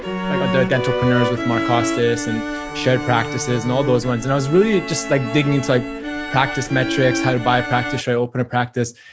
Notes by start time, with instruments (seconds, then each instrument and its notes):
0.00 cello F#3, viola F#4, violin A#4 C#5
0.69 cello B3, violin B4 D5
1.35 cello C#4, viola E4, violin A4 E5
2.00 viola D4, cello D4, violin F#5
2.69 cello D3
4.02 cello A3, viola C#4, violin E5
6.01 cello D4, viola D4, violin F#5
6.67 cello C#4, viola E4, violin G5
7.36 viola D4, cello D4, violin F#5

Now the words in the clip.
like the dentalpreneurs with Mark Costes and shared practices and all those ones. And I was really just like digging into like practice metrics, how to buy a practice, should I open a practice?